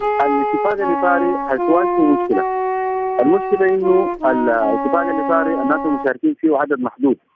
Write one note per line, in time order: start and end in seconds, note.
0.00 0.76 G#4
0.76 1.52 C#4
1.54 2.29 F4
2.29 3.78 F#4
3.78 4.16 F4
4.17 4.55 D#4
4.55 6.06 C#4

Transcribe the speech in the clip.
الاتفاق الإطاري حتواجهه مشكلة. المشكلة إنه الاتفاق الاطاري الناس المشاركين فيه عدد محدود